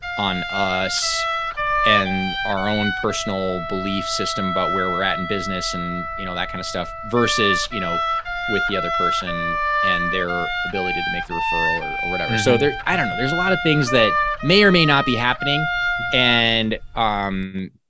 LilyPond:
\new Staff \with { instrumentName = "oboe" } { \time 4/4 \tempo 4 = 117 f''2 e''4 d''4 | g''4 fis''4 e''2~ | e''1~ | e''2 d''4 e''4 |
f''4 e''4 d''2 | f''4 g''4 a''4 g''4~ | g''4 f''2 d''4 | dis''2 f''2 | }